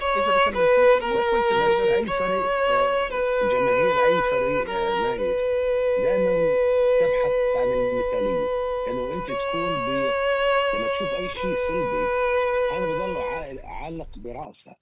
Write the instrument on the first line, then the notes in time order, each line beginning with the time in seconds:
violin
0.00 C#5
0.54 B4
1.00 A#4
2.07 C#5
3.10 B4
4.66 A#4
5.17 B4
9.28 C#5
11.36 B4